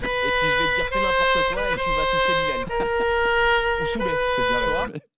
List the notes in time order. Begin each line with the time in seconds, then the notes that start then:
0.01 B4
0.90 C5
1.56 B4
1.76 C5
2.69 A#4
3.99 B4